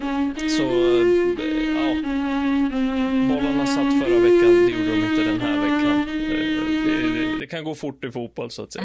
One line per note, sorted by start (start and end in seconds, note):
0.00 0.32 C#4
0.36 0.68 D#4
0.68 1.36 F4
1.37 2.03 D#4
2.03 2.70 C#4
2.70 3.37 C4
3.37 4.05 C#4
4.05 4.71 F4
4.71 5.38 D#4
5.40 6.06 D4
6.06 7.40 D#4